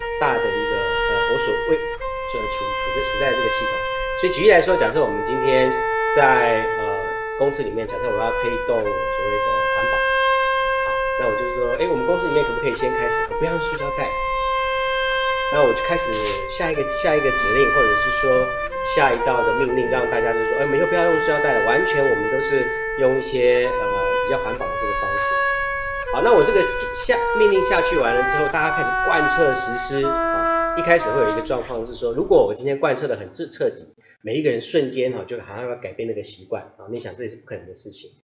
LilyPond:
\new Staff \with { instrumentName = "oboe" } { \time 4/4 \tempo 4 = 61 ais'2 c''2~ | c''8. ais'16 a'2. | b'4 c''2. | ais'4 a'8 ais'8 c''2~ |
c''4 d''2 c''8 ais'8 | a'1 | b'4 cis''4. b'4 ais'8 | b'8 g'8 fis'4. e'4 dis'8 | }